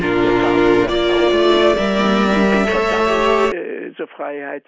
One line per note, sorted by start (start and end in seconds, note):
0.00 0.88 A#2
0.00 0.87 D4
0.00 0.88 F4
0.00 0.88 A#4
0.87 1.31 A#3
0.87 1.76 F4
0.87 1.76 D5
0.87 2.66 D5
1.31 1.75 A3
1.76 2.67 G3
1.76 2.65 A#4
1.76 3.52 E5
2.65 3.52 A3
2.65 3.07 A4
2.65 3.52 C#5
3.07 3.51 G4